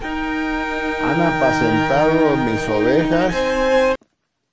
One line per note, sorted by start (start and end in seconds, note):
0.00 1.32 D#4
0.00 3.95 D#4
0.00 3.31 A#4
0.00 3.28 G5
1.32 2.64 D#3
2.64 3.30 D#4
3.28 3.95 C4
3.28 3.95 C5
3.28 3.94 G#5